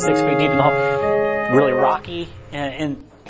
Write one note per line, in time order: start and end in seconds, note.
0.00 0.51 D#3
0.00 1.69 G#4
0.00 1.46 C#5
0.00 0.98 F5
0.53 1.01 C#3
1.00 1.98 G#3
1.00 1.97 D#5
1.49 1.97 C5
1.76 2.01 F#4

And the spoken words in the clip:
six feet deep in the hole. Really rocky, and, and